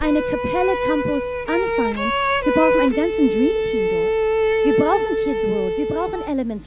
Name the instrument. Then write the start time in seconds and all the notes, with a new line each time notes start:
violin
0.02 B4
1.45 A#4
1.96 C#5
2.41 B4
2.90 A4